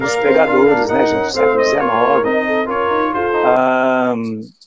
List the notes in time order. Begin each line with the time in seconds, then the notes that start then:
0.00 A#3 A#4 D5 F5
0.24 C4 C5
0.43 D4 F4 A#4
0.66 A#3 D4
0.88 D#4 F#5
1.12 C#4
1.33 A3 C4 C5 F5
1.58 D#5
1.79 A#3 F4 A#4 C#5
2.23 C4 D#4 D#5
2.47 A4
2.66 C#4 F4 A#4 C#5
2.89 D#4
3.13 F4 A4 C5
3.32 D#4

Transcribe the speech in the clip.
dos pregadores, né, gente, do século XIX. Um,